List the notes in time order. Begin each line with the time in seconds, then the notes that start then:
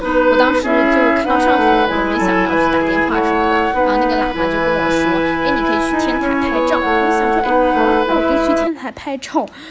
0.00 B3 D#4 B4
0.62 C#4 E4 G#4 E5
1.24 B3 D#4 B4 F#5
1.56 A3
1.87 G#3 E4 G#5
2.17 F#3 A4
2.49 E3 B4
2.80 G#4
3.08 A3 C#5 F#5
3.73 B3 D#4 B4
4.32 E3 E4 G#5
5.59 E4
5.91 D#4
6.19 C#4 C#5
6.51 B3
6.80 A3 F#5
7.42 B3 D#4 B4
7.73 A3
8.05 G#3 E4 E5